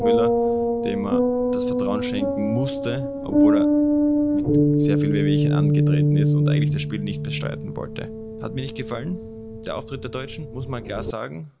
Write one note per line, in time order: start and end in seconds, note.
0.00 1.10 A#3
1.10 2.18 B3
2.18 3.29 C#4
3.31 4.42 D4
4.46 6.67 D3
6.67 11.11 A3